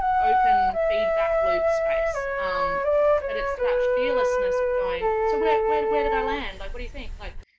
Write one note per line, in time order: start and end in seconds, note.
0.00 0.71 F#5
0.72 2.14 E5
2.14 2.84 C#5
2.84 3.19 D5
3.21 3.56 C#5
3.57 5.00 B4
5.00 6.43 A4